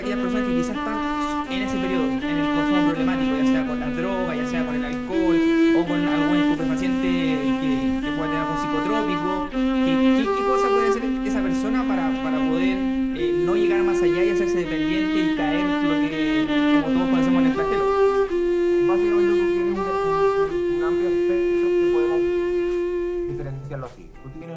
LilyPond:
\new Staff \with { instrumentName = "viola" } { \time 4/4 \tempo 4 = 82 b4 d'4 c'4 d'4 | c'4 b2 e'4 | d'4 c'2 d'4~ | d'4 c'4 g'4 c'4~ |
c'2 f'2 | dis'4 d'4 dis'8 d'8 c'4 | g'4 f'2 g'4 | f'1 | }